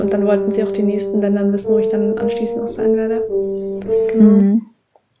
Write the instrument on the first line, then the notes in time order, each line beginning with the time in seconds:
tuba
0.01 G3
1.63 A3
2.17 A#3
2.76 A3
3.29 G3
3.86 A3